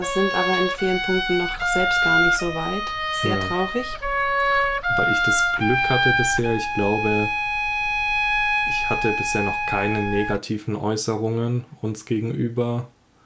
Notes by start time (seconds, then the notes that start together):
0.01 C#5
0.77 F#5
1.59 F5
2.38 D#5
4.01 C#5
4.82 F5
5.60 G5
6.43 G#5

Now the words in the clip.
äh, sind aber in vielen Punkten noch selbst gar nicht so weit. Sehr Ja. traurig. Weil ich das Glück hatte bisher, ich glaube, ich hatte bisher noch keine negativen Äußerungen uns gegenüber.